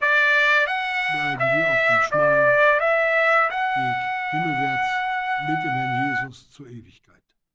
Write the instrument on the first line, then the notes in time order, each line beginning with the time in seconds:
trumpet
0.01 D5
0.67 F#5
1.39 E5
2.11 D5
2.80 E5
3.50 F#5